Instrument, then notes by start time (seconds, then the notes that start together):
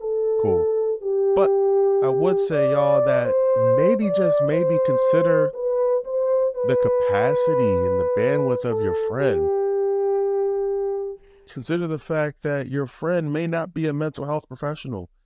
horn
0.00 A4
1.01 G4
2.51 D5
3.24 C5
4.01 D5
4.51 C5
5.53 B4
6.04 C5
6.54 B4
8.68 A4
9.16 G4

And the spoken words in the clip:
Cool. But I would say, y'all, that maybe, just maybe consider the capacity and the bandwidth of your friend consider the fact that your friend may not be a mental health professional.